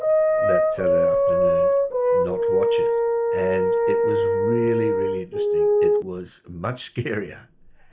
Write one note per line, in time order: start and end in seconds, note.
0.00 0.75 D#5
0.77 1.90 C#5
1.90 2.28 B4
2.28 5.28 A#4
5.32 6.02 G#4